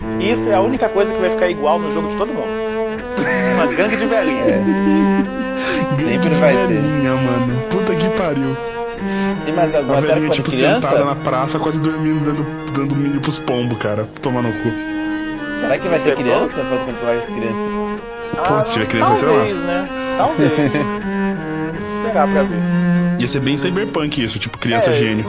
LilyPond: \new Staff \with { instrumentName = "cello" } { \time 4/4 \tempo 4 = 80 a,4 a4 gis4 a4 | b4 c'4 g4 c'4 | b4 c'4 a4 ais4 | g8 dis8 ais4 dis2~ |
dis2. dis'4~ | dis'8 d'8 c'8 b8 c'8 ais8 gis4 | ais4 c'4 cis'8 c'8 ais8 gis8 | g8 dis8 gis8 g8 f4 cis4 | }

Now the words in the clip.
isso é a única coisa que vai ficar igual no jogo de todo mundo. Uma gangue de velhinhos. É. Gangue Sempre de vai ter. velhinha, mano. Puta que pariu. Tem mais Uma alguma série velhinha, tipo, criança? sentada na praça, quase dormindo, dando, dando milho pros pombos, cara. Tomar no cu. Será que vai ter Você criança? Pode controlar as criancinhas? Pô, se tiver criança, vai ser talvez, massa. né? Talvez. Vou esperar pra ver. Ia ser bem cyberpunk isso, tipo, criança É, gênio.